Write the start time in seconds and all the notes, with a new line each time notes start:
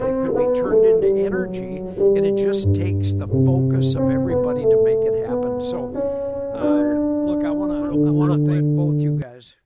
0.00 C4
0.35 B3
0.69 A3
1.00 G3
1.30 F#3
1.98 G3
2.62 G2
3.32 C3
3.96 C4
4.29 B3
4.61 A3
5.27 B3
5.94 C#4
6.61 D4
7.91 D3